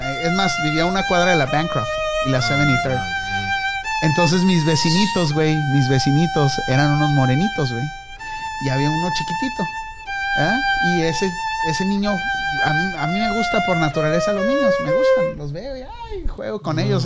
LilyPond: \new Staff \with { instrumentName = "violin" } { \time 4/4 \tempo 4 = 125 f''2 g''4 dis''4~ | dis''4 f''4 g''2 | a''4 ais''2 g''4~ | g''1~ |
g''4 a''2.~ | a''4 g''2 a''4~ | a''4 g''2 f''4~ | f''4 dis''4 cis''4 c''4 | }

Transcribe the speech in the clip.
Es más, vivía a una cuadra de la Bancroft y la Oh, my 73rd. God, yeah. Entonces mis vecinitos, güey, mis vecinitos eran unos morenitos, güey. Y había uno chiquitito. ¿ah? Y ese, ese niño, a mí, a mí me gusta por naturaleza los niños, me gustan, los veo y ay, juego con ellos.